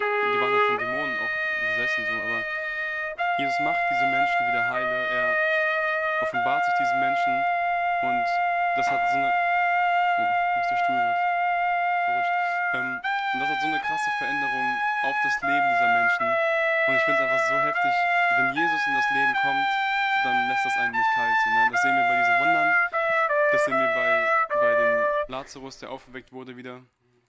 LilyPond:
\new Staff \with { instrumentName = "trumpet" } { \time 4/4 \tempo 4 = 76 gis'4 dis''2. | f''2 dis''2 | f''1~ | f''1~ |
f''8 g''4 gis''2 f''8~ | f''8 e''2 f''4 gis''8~ | gis''8 g''2 a''4 f''8~ | f''4 e''8 d''8 e''4 d''4 | }